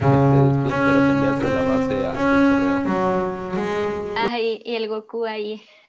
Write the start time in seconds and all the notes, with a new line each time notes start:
0.01 C#3
0.69 C#4
1.43 C4
2.14 C#4
2.85 F#3
3.56 G#3